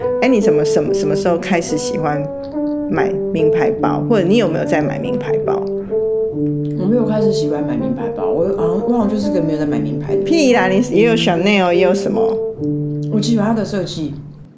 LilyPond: \new Staff \with { instrumentName = "tuba" } { \time 4/4 \tempo 4 = 143 b4 a4 g4 fis4 | b4 cis'4 d'4 g4 | a4 d2 d'8 cis'8 | b8 a8 g4 a4 d4~ |
d4 a4 d'8 c'8 ais8 a8 | g8 a8 ais8 c'8 d'4 d4 | g4 b4 e4 fis4 | g4 a4 d2 | }